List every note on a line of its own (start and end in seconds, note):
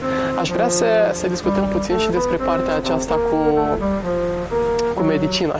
0.00 0.47 C4
0.47 1.41 F3
1.43 1.89 G3
1.89 2.12 A3
2.13 2.37 B3
2.38 2.82 C4
2.82 3.06 C3
3.07 3.54 A#3
3.55 3.78 A3
3.79 4.02 G3
4.02 4.49 F3
4.49 4.96 A#3
4.96 5.42 F#3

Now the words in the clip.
Aș vrea să, să discutăm puțin și despre partea aceasta cu, cu medicina.